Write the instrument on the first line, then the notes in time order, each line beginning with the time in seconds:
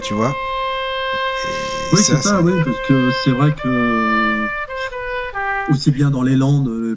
oboe
0.00 C5
2.46 B4
2.65 C5
3.58 D5
4.67 C5
4.91 B4
5.33 G4